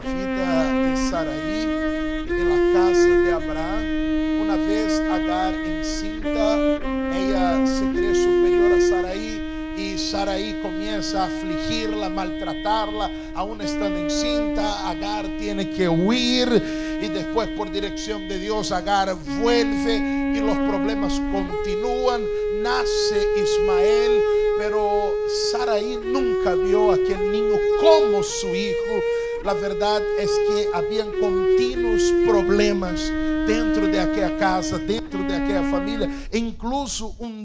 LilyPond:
\new Staff \with { instrumentName = "viola" } { \time 4/4 \tempo 4 = 53 c'4 dis'4 f'4 dis'4~ | dis'4. d'8 c'4 f'4 | dis'1 | d'4 dis'2.~ |
dis'4 cis'2 gis'4~ | gis'2. fis'4 | gis'4 ais'4 gis'4. fis'8 | f'4 dis'2 cis'4 | }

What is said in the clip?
vida de Saraí, en la casa de Abraham. Uma vez Agar encinta, ella se cree superior a Saraí e Saraí comienza a afligirla, maltratarla, aún estando encinta, Agar tiene que huir y después por dirección de Dios Agar vuelve y los problemas continúan, nace Ismael, pero Saraí nunca vio a aquel niño como su hijo. La verdad es que habían continuos problemas dentro de aquela casa, dentro de aquela família. incluso um